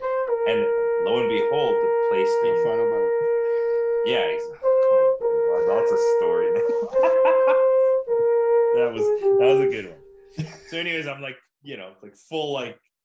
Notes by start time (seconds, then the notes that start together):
0.00 C5
0.28 A#4
4.62 C5
5.21 A#4
6.92 C5
8.07 A#4
8.95 G#4
9.21 G4